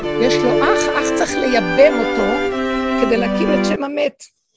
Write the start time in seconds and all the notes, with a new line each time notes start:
0.00 D3 F4 A4 D5
0.66 D4
0.93 C4 E4
1.25 B3 D4 G4 G5
1.89 F5
2.50 C4 E5
3.13 G3 B3 D5
3.45 F4